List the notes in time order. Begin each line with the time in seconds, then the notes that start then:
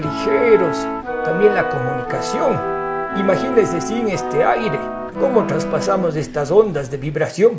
0.00 A2 C#4 E4 A4
1.00 D#3 B3 F#4 B4
2.04 E3 E4 A4
2.60 G4
3.06 A2 C4 F#4
4.08 B2 B3 D#4
4.59 A3
5.11 E3 G3 B3 E4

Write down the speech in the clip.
ligeros. También la comunicación. Imagínense sin este aire, cómo traspasamos estas ondas de vibración